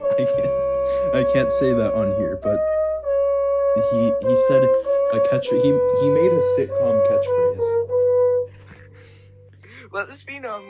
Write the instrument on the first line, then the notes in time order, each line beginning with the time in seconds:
horn
0.00 C#5
2.42 D#5
3.03 C#5
4.23 C5
4.83 C#5
5.45 B4
6.68 C#5
7.25 B4
7.58 A#4
7.88 B4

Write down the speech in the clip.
I can't. I can't say that on here, but he he said a catch. He he made a sitcom catchphrase. Let this be known.